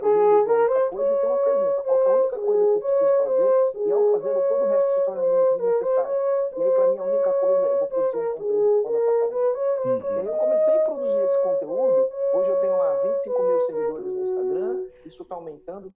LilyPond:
\new Staff \with { instrumentName = "horn" } { \time 4/4 \tempo 4 = 129 gis'4 ais'8 c''8 cis''2 | c''4 gis'4 cis''4 c''4 | gis'4 cis''2 c''4 | ais'8 c''8 cis''4 c''4 cis''4~ |
cis''4 c''8 ais'8 gis'4 ais'4 | b'8 cis''8 c''8 cis''8 dis''4. cis''8~ | cis''4 c''4 cis''2~ | cis''8 b'4 ais'8 fis'2 | }